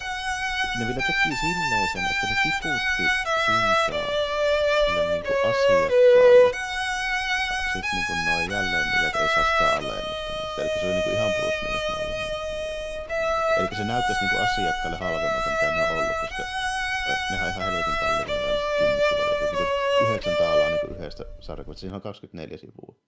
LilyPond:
\new Staff \with { instrumentName = "violin" } { \time 4/4 \tempo 4 = 92 fis''4. g''8 a''4 g''4 | fis''4 e''4 d''2 | cis''4 b'4 fis''2 | gis''4 fis''4 e''4 dis''4~ |
dis''1 | e''4 fis''2 e''4~ | e''4 fis''2 e''4 | d''2 cis''4 d''4 | }